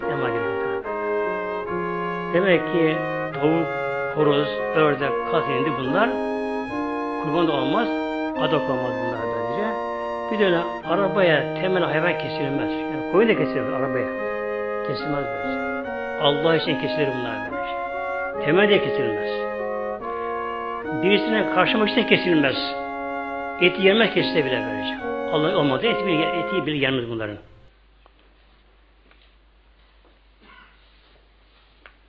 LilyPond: <<
  \new Staff \with { instrumentName = "trumpet" } { \time 4/4 \tempo 4 = 72 ais'4 c''4 cis''4 dis''4 | f''4 dis''4 cis''4 gis''4~ | gis''4 g''4 a''4 ais''4~ | ais''4 g''2. |
dis''2 f''4 fis''4 | gis''4 f''4 dis''2 | cis''4 fis''4 gis''4 f''4~ | f''8 fis''8 gis''4 fis''4 f''4 | }
  \new Staff \with { instrumentName = "horn" } { \time 4/4 f'8 g'8 gis'2 ais'8 c''8 | cis''4 c''4 ais'4 gis'4 | ais'2 c''4 d''4~ | d''4 ais'2. |
c''2 cis''2 | dis''4 cis''2 c''4 | ais'2 gis'2~ | gis'2 cis''4 c''4 | }
  \new Staff \with { instrumentName = "trombone" } { \time 4/4 cis'4 dis'4 f'4 fis'4 | gis'4. fis'8 f'4 dis'4 | f'4 dis'2 f'4~ | f'4 dis'2. |
g'4 gis'2 ais'4 | dis'4 f'8 fis'8 gis'4. fis'8 | f'4 dis'2 cis'4~ | cis'4 dis'4 cis'4 f'4 | }
  \new Staff \with { instrumentName = "tuba" } { \time 4/4 ais4 gis8 fis8 f4 dis4 | cis4 gis4 ais4 c'4 | d'4 dis'4 c'4 ais4~ | ais4 dis2 dis'4 |
c'4 gis4 cis'8 c'8 ais4 | c'4 cis'4 gis2 | ais4 dis'4 c'4 cis'4~ | cis'4 c'4 ais4 gis4 | }
>>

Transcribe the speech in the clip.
yapmak gerekiyor muhtemelen böyle. Demek ki tavuk, horoz, ördek, kas indi bunlar Kurban da olmaz. Adak olmaz bunlar böylece. Bir de öyle arabaya temel hayvan kesilmez. Yani koyun da kesilmez arabaya. Kesilmez böylece. Allah için kesilir bunlar böylece. Temel de kesilmez. Birisine karşılamak için kesilmez. Eti yemez kesilse bile böylece. Allah olmadı eti bile, eti bile yenmez bunların.